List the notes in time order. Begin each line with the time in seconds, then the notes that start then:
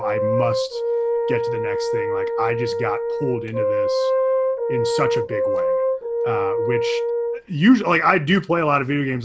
0.00 C5
0.71 A#4
3.52 C5
4.57 A#4
5.29 C5
6.01 A#4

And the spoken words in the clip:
I must get to the next thing. Like I just got pulled into this in such a big way, uh, which usually like I do play a lot of video games.